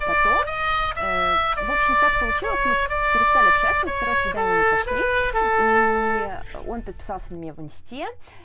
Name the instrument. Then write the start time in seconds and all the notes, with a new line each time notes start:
oboe
0.00 D5
0.46 D#5
0.95 E5
1.56 D5
2.42 C#5
2.89 D5
3.85 C#5
4.35 A4
4.86 B4
5.33 A4